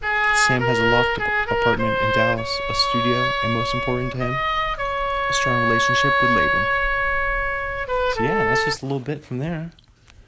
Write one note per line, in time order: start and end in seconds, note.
0.02 0.59 G#4
0.59 1.19 A#4
1.19 1.47 G#4
1.47 1.76 A#4
1.78 2.36 C5
2.36 4.14 C#5
4.19 4.77 D#5
4.77 7.87 C#5
7.87 8.15 B4
8.15 8.75 A4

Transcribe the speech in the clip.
Sam has a loft apartment in Dallas, a studio, and most important to him, a strong relationship with Laban. So, yeah, that's just a little bit from there.